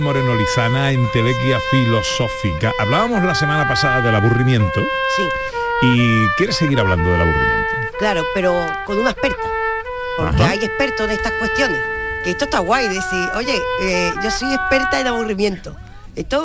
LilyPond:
\new Staff \with { instrumentName = "oboe" } { \time 4/4 \tempo 4 = 125 b'2 c''2~ | c''4. b'4 g'4.~ | g'4. c''2 ais'8~ | ais'8 d''4 c''8 ais'8 a'4.~ |
a'8 b'4 g'4 c''8 b'8 a'8~ | a'8 b'4 a'2~ a'8~ | a'2~ a'8 g'8 fis'4 | b'4 a'8 g'8 fis'2 | }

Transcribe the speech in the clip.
Moreno Lizana en Telequia Filosófica. Hablábamos la semana pasada del aburrimiento Sí, y quieres seguir hablando del aburrimiento. claro, pero con una experta. Porque Ajá. hay expertos de estas cuestiones. Que esto está guay, decir, oye, eh, yo soy experta en aburrimiento. Esto